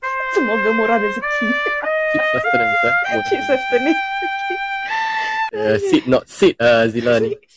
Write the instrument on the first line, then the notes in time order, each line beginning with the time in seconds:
trumpet
0.02 C5
1.21 D5
1.83 D#5
2.43 F5
3.04 G5
4.88 A5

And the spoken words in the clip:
Semoga murah rezeki. cheap sustenance eh. Murah cheap rezeki. sustenance. Okay. Uh, sit not sit uh, Zila ni.